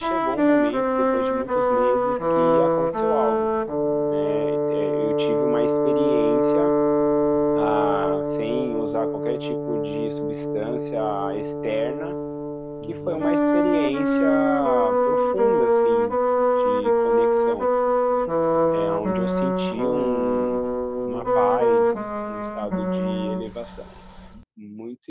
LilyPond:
\new Staff \with { instrumentName = "bassoon" } { \time 4/4 \tempo 4 = 82 e'8 d'8 c'4 b4 e4 | a4 d2.~ | d1~ | d1~ |
d2 d'4 cis'4 | b4 ais4 b4 ais4 | b4 e4 fis4 b,4~ | b,4 b8 ais8 gis4 fis4 | }